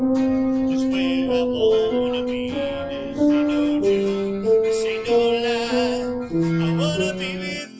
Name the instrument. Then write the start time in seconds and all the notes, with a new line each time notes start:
tuba
0.00 C4
1.27 B3
1.58 A3
1.90 B3
2.52 C#4
3.17 D4
3.80 G3
4.43 A3
5.08 A#3
5.70 B3
6.30 E3
6.95 F#3